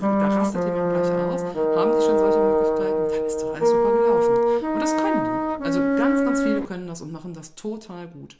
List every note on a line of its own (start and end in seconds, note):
0.00 0.51 G3
0.53 1.53 F3
1.53 3.57 D#3
3.59 4.60 A#3
4.60 5.59 D#4
5.59 6.61 C#4